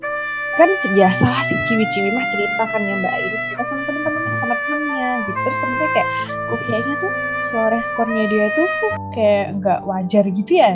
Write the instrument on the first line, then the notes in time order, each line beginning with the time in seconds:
trumpet
0.02 D5
1.36 E5
1.79 F5
2.66 E5
3.57 D5
5.35 C5
6.28 D5
8.06 D#5